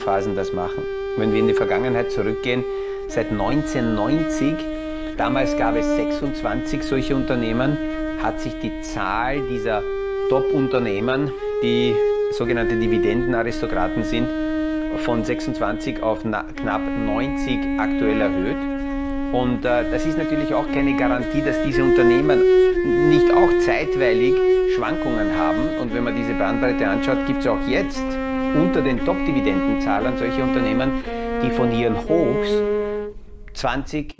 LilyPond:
\new Staff \with { instrumentName = "viola" } { \time 4/4 \tempo 4 = 58 g'2. dis'4~ | dis'4 d'4 dis'2~ | dis'4 g'2 gis'4 | f'4 dis'2. |
cis'2. dis'4 | cis'8 dis'8 f'8 fis'8 f'4 fis'4 | dis'4 cis'2 c'4 | cis'4 c'4 ais4 gis4 | }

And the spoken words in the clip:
Phasen das machen. Wenn wir in die Vergangenheit zurückgehen, seit 1990, damals gab es 26 solche Unternehmen, hat sich die Zahl dieser Top-Unternehmen, die sogenannte Dividendenaristokraten sind, von 26 auf knapp 90 aktuell erhöht. Und äh, das ist natürlich auch keine Garantie, dass diese Unternehmen nicht auch zeitweilig Schwankungen haben. Und wenn man diese Bandbreite anschaut, gibt es auch jetzt unter den Top-Dividendenzahlern solche Unternehmen, die von ihren Hochs 20,